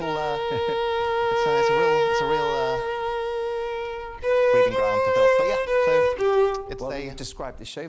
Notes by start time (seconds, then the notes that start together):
0.00 A#4
4.22 B4
4.71 C5
5.66 B4
6.18 G4